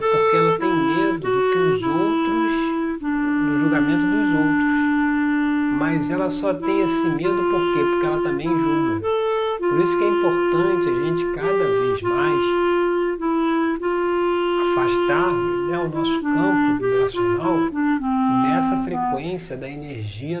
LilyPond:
\new Staff \with { instrumentName = "clarinet" } { \time 4/4 \tempo 4 = 100 a'4 e'4 fis'4 e'4~ | e'4 d'2.~ | d'2. e'4 | f'2 e'4 a'4 |
f'2. g'4 | f'2 e'4 f'4~ | f'2~ f'8 e'8 d'4 | g'8 f'8 e'8 d'8 c'4. b8 | }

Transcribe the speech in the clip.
porque ela tem medo do que os outros, do julgamento dos outros. Mas ela só tem esse medo por quê? Porque ela também julga. Por isso que é importante a gente cada vez mais afastarmos né, o nosso campo vibracional dessa frequência da energia